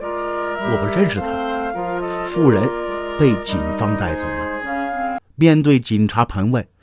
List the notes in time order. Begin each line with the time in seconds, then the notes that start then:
0.00 G#3 F4 A#4 D5
0.55 G3 E5
0.61 G4
1.15 A3 C4 C5 F5
1.73 F3 F4 A#4
1.99 A4 D#5
2.30 A#3 A#4 D5
2.87 G#3
3.46 G3 D#4 D#5
4.03 G#3 G#4 C5
4.61 C#3 C#4 F5
4.92 C4